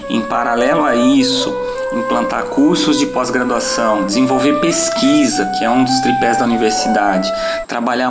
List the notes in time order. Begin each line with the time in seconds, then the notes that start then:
0.00 C#5
0.55 D5
1.17 B4
1.74 C5
2.36 B4
3.51 C5
4.11 D5
4.70 E5
5.29 F#5
5.87 G5
6.48 F#5
7.06 E5